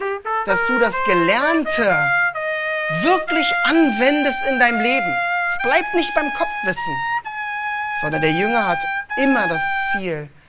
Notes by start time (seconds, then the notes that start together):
0.00 G4
0.25 A4
0.47 A#4
0.92 C5
1.40 D5
1.64 D#5
1.88 F5
2.33 D#5
3.26 F5
3.73 G5
4.67 F5
5.59 G5
5.81 G#5
6.75 A#5
7.24 G#5
8.11 G5
9.08 G#5
9.53 G5